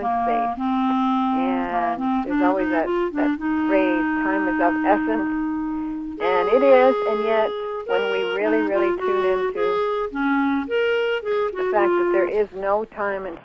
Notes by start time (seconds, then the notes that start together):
0.00 A#3
0.56 C4
1.69 A#3
1.97 C4
2.26 D4
2.54 D#4
2.83 F4
3.10 D4
3.37 D#4
6.17 G#4
7.86 A#4
8.40 D#4
8.72 F4
8.97 F#4
9.54 G#4
10.10 C#4
10.67 A#4
11.22 G#4
11.52 F#4
11.74 F4